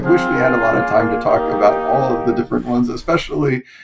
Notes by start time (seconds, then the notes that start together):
0.00 F3 C4 F4 G#4
0.32 D#3
0.63 C#3 A#3
0.92 A#2
1.23 D#3 D#4 G4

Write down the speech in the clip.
wish we had a lot of time to talk about all of the different ones. Especially,